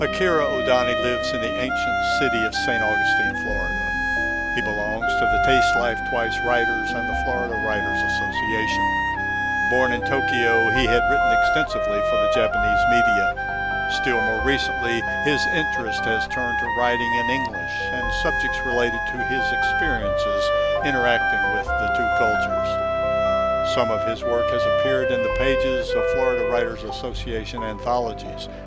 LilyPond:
\new Staff \with { instrumentName = "clarinet" } { \time 4/4 \tempo 4 = 72 dis''2 f''4 g''4 | gis''2 f''4 g''4~ | g''4 gis''4 ais''4 gis''4 | g''4 f''4 dis''4 f''4 |
g''2 gis''4 g''8 gis''8 | ais''4 gis''2 g''4 | d''4 g''4 f''4 e''4~ | e''4 d''4 c''4 b'4 | }